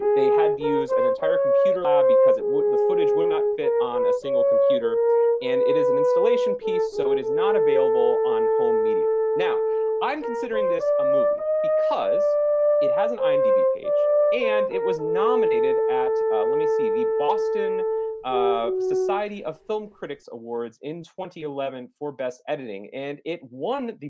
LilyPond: \new Staff \with { instrumentName = "horn" } { \time 4/4 \tempo 4 = 100 gis'4 ais'8 c''8 cis''4 c''4 | gis'2 ais'8 b'8 cis''4 | ais'4 b'2 a'8 gis'8 | a'1~ |
a'4 ais'8 c''8 d''4 dis''4 | d''2 c''4 d''4 | c''8 ais'8 a'2.~ | a'2~ a'8 g'8 fis'4 | }